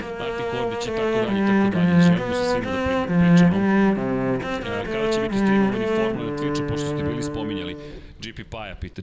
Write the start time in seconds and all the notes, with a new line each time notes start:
0.00 A#3
0.86 A3
1.28 G3
1.74 F3
2.17 B3
2.64 C4
3.08 F3
3.52 G3
3.96 C3
4.43 C4
4.62 A#3
4.86 A3
5.30 G3
5.73 A3
6.14 D3